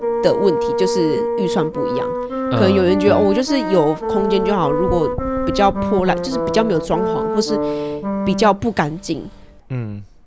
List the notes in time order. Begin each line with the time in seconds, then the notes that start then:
0.00 A#3
1.72 B3
2.28 C4
2.85 D4
3.46 D#4
4.00 A3
4.59 B3
5.16 C4
5.73 G3
6.04 F3
6.29 E3
6.90 A3
7.44 D3
8.01 G3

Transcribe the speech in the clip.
的问题，就是预算不一样。可能有人觉得、嗯、哦，我就是有空间就好。如果比较破烂，就是比较没有装潢，或是比较不干净，嗯，